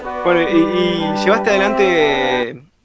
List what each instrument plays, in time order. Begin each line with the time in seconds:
0.00 cello B3, trombone F#4, flute B4 D5
0.47 cello G3, trombone G4
0.98 trombone D4, flute G4 B4
1.45 trombone C4, cello C4, flute E5
1.96 cello B3, trombone D4
2.20 flute F5
2.30 flute G5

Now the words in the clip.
Bueno, y, y llevaste adelante